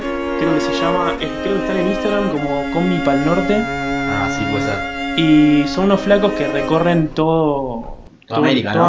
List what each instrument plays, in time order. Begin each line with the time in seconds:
0.00 cello A#3, viola C#4, violin F4 C#5
1.17 cello C4, viola D#4, violin G#4 D#5
2.36 cello C#4, viola C#4, violin F5
3.54 cello C#3
4.73 cello C#4
5.88 cello C4, viola D#4, violin D#5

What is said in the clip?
creo que se llama, creo que están en Instagram como Combi Pal Norte, Ah, sí, puede ser. y son unos flacos que recorren todo, Toda América, toda ¿no?